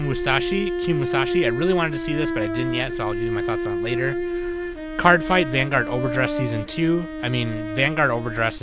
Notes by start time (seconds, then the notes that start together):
0.00 F4
1.89 E4
2.87 F4
4.75 D#4
5.71 D4
6.67 D#4